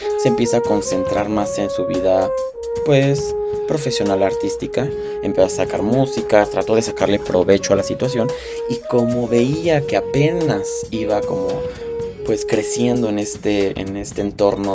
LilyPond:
\new Staff \with { instrumentName = "horn" } { \time 4/4 \tempo 4 = 143 gis'4 ais'4 c''4 cis''4~ | cis''4 c''4 ais'4 gis'4~ | gis'4 ais'2 gis'4~ | gis'1~ |
gis'2 cis''4 b'4 | ais'4 dis''4 cis''8 gis'8 ais'4~ | ais'2 b'2 | ais'4 gis'2. | }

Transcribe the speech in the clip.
se empieza a concentrar más en su vida, pues, profesional artística. Empezó a sacar música, trató de sacarle provecho a la situación y como veía que apenas iba como pues creciendo en este, en este entorno